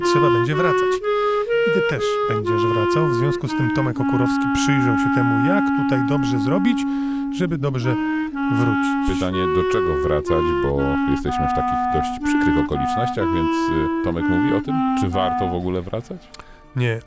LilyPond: \new Staff \with { instrumentName = "clarinet" } { \time 4/4 \tempo 4 = 123 f'4 fis'4 gis'4 ais'4 | gis'4 f'2 dis'4 | cis'1~ | cis'1 |
dis'4 cis'2 fis'4~ | fis'4 f'4 cis'4 b4~ | b4 d'4 b4 e'4~ | e'4 d'4 c'4 b4 | }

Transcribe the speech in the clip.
trzeba będzie wracać. I ty też będziesz wracał. W związku z tym Tomek Okurowski przyjrzał się temu, jak tutaj dobrze zrobić, żeby dobrze wrócić. Pytanie, do czego wracać, bo jesteśmy w takich dość przykrych okolicznościach, więc y, Tomek mówi o tym, czy warto w ogóle wracać? Nie,